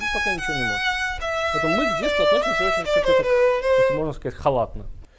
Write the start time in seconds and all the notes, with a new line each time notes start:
0.00 G#5
0.38 F#5
1.21 E5
2.02 D5
2.42 E5
2.85 D5
3.04 C5
3.23 B4
3.61 C5